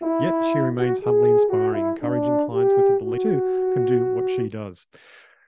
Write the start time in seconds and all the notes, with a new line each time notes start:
0.01 E4
0.77 F#4
1.02 G#4
1.49 F#4
1.72 E4
2.01 D4
2.51 G4
3.00 F#4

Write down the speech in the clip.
yet she remains humbly inspiring, encouraging clients with the belief too can do what she does.